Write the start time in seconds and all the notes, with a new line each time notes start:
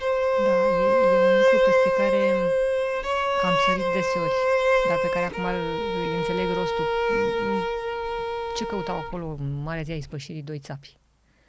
0.00 C5
3.03 C#5
3.78 C5
5.33 A#4